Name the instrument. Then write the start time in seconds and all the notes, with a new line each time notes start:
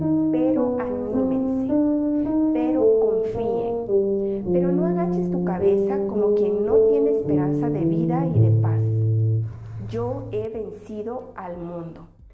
tuba
0.00 D#4
0.55 B3
1.12 C4
1.68 D4
2.24 D#4
2.78 A3
3.34 A#3
3.87 G3
4.45 F3
5.59 G3
6.11 G#3
6.68 A3
7.25 D3
7.77 E3
8.33 A2